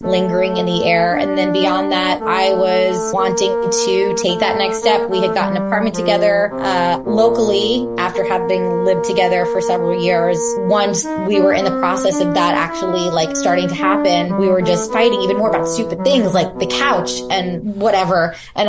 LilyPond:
\new Staff \with { instrumentName = "bassoon" } { \time 4/4 \tempo 4 = 109 a2 d'2 | a4.~ a16 ais2 a16~ | a8. ais8 a8 g4 f4 c16~ | c8. ais,2 ais4~ ais16~ |
ais1 | dis'8 d'8 c'4 d'4 e'4 | cis'4 d'4 g8 a8 b4 | e4 fis4 b,2 | }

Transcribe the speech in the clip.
lingering in the air. And then beyond that, I was wanting to take that next step. We had gotten an apartment together, uh, locally after having lived together for several years. Once we were in the process of that actually like starting to happen, we were just fighting even more about stupid things like the couch and whatever. And